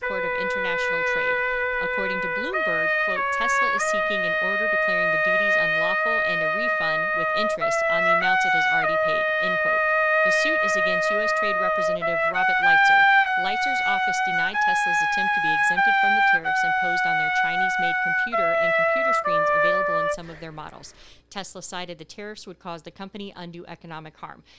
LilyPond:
\new Staff \with { instrumentName = "trumpet" } { \time 4/4 \tempo 4 = 95 b'1 | dis''4 cis''4 dis''2~ | dis''1 | e''4 fis''4 dis''2~ |
dis''2. e''8 fis''8 | g''4 fis''2 gis''4~ | gis''4 g''4 fis''2~ | fis''4 e''4. d''4. | }